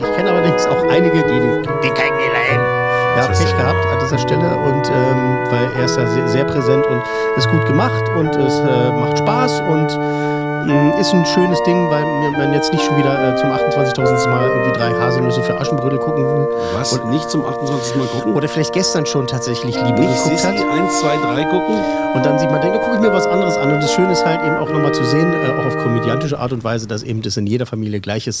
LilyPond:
<<
  \new Staff \with { instrumentName = "trumpet" } { \time 4/4 \tempo 4 = 73 gis'4 b'4 cis''4 d''4 | cis''4 b'2. | cis''2 fis''2~ | fis''4 a''4 ais''4 g''4~ |
g''4 f''8 dis''8 d''8 dis''8 d''4~ | d''1 | f''2 g''2 | f''2 dis''2 | }
  \new Staff \with { instrumentName = "horn" } { \time 4/4 dis'4 gis'4 ais'4 b'4 | ais'4 fis'2 gis'4 | a'1~ | a'4 d''2 ais'4 |
dis''8 d''8 c''8 ais'8 a'4 ais'4~ | ais'1~ | ais'2. c''4~ | c''4 ais'2. | }
  \new Staff \with { instrumentName = "trombone" } { \time 4/4 b2 e'4 fis'4~ | fis'8 e'8 d'2 e'4~ | e'2 d'2~ | d'4 f'2 dis'8 f'8 |
g'4 c'4 f'2~ | f'1 | dis'4 f'4 dis'2~ | dis'4 d'4 g'2 | }
  \new Staff \with { instrumentName = "tuba" } { \time 4/4 gis8 fis8 e8 dis8 cis4 b,4 | fis,4 b,2 e4 | a4 a,4 d2~ | d4 d'4 ais4 dis'8 d'8 |
c'8 ais8 a8 g8 f4 ais4~ | ais1 | c'4 d'4 dis'8 d'8 c'8 ais8 | gis4 ais4 dis2 | }
>>